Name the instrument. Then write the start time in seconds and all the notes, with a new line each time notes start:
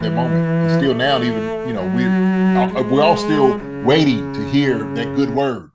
cello
0.00 E3
0.86 A3
1.80 F#3
2.69 G#3
3.60 C#3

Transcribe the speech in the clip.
that moment, and still now, even you know, we uh, we're all still waiting to hear that good word,